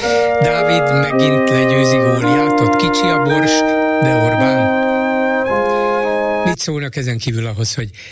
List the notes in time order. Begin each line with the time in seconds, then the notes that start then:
0.00 A#3 A#4 D5 F5
0.56 G#4
1.09 C4 G4 C5 D#5
2.18 D4 F4 A#4 F5
3.27 D#4 G5
4.36 C4 C5
5.44 G#3 F4 G#5
6.03 D#4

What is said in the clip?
Dávid megint legyőzi Góliátot, kicsi a bors, de Orbán? Mit szólnak ezen kívül ahhoz, hogy